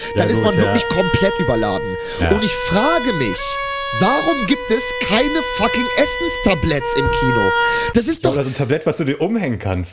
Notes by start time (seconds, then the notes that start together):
0.01 A#4
2.26 B4
3.37 C#5
4.49 B4
6.79 A#4